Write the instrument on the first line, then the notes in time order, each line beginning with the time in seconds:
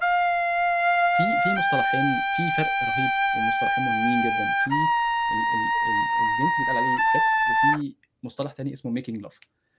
trumpet
0.00 F5
1.56 G5
4.70 A#5
6.97 A5